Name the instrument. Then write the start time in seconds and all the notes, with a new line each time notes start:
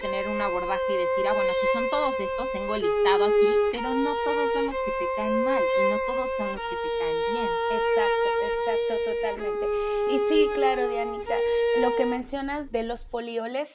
violin
0.00 C5
2.80 G#4
3.76 A#4
4.70 C5
6.55 A#4
9.39 G#4
11.25 A#4